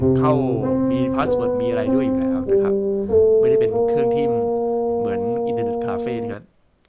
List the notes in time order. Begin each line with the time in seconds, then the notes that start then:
0.00 C3
0.62 C4
1.25 B3
1.85 C4
2.46 G3
3.08 A3
3.70 A#3